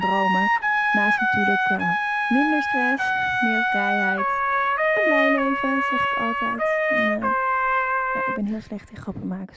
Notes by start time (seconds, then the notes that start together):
0.00 A#5
0.61 G#5
1.18 F#5
1.79 G#5
2.98 F#5
4.17 C#5
4.77 D#5
5.37 C#5
6.58 D#5
7.22 C5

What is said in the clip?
dromen. Naast natuurlijk uh, minder stress, meer vrijheid, een blij leven, zeg ik altijd. En ja, ik ben heel slecht in grappen maken,